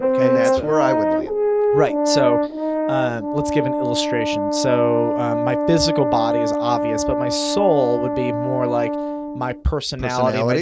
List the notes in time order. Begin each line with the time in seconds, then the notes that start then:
0.00 C4
0.61 D#4
1.26 G#4
1.88 D4
2.49 D#4
3.13 D4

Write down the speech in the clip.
Okay, and that's the, where I would land. Right. So. Uh, let's give an illustration. So, um, my physical body is obvious, but my soul would be more like my personality, personality?